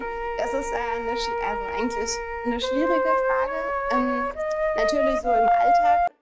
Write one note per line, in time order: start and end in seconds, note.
0.00 2.60 A#4
2.61 3.45 C5
3.45 4.32 C#5
4.34 5.21 D#5
5.23 6.08 F5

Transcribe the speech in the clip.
das ist äh, eine, also eigentlich eine schwierige Frage. Ähm, natürlich so im Alltag,